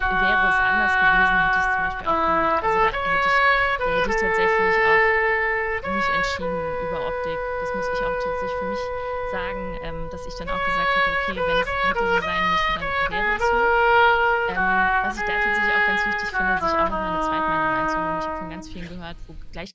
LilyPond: \new Staff \with { instrumentName = "oboe" } { \time 4/4 \tempo 4 = 103 fis'2.~ fis'8 e'8~ | e'8 a'8 cis''4. b'8 a'4~ | a'2 cis''4 b'4~ | b'1~ |
b'2 cis''4. b'8 | cis''8 ais'8 dis''4 cis''8 gis'8 ais'4~ | ais'4 fis'4 gis'2 | fis'8 e'8 dis'2. | }